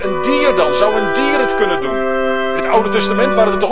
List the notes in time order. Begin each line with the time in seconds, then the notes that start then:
0.00 B3 F#4 B4 D5
0.90 E4 G4 G5
1.80 C4 C5 E5
2.72 G3 B4 D5
3.16 F#4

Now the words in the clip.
een dier dan? Zou een dier het kunnen doen? In het Oude Testament waren er toch